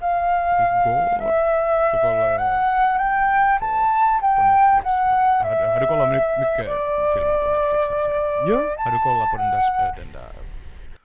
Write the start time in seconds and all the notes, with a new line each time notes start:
0.00 F5
1.19 E5
2.37 F#5
2.98 G5
3.60 A5
4.21 G5
4.83 F#5
5.43 E5
6.66 D5
8.77 A5
9.35 F#5